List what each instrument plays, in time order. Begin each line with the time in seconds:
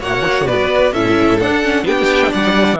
0.00 cello A#3, viola F#4, violin C#5 F#5
0.46 cello B3, violin B4 D5
0.92 cello C#4, viola E4, violin A4 E5
1.39 viola D4, cello D4, violin F#5
1.62 viola C#4
1.84 cello B3, viola D4, violin G4 G5
2.31 cello G3, violin D5 F#5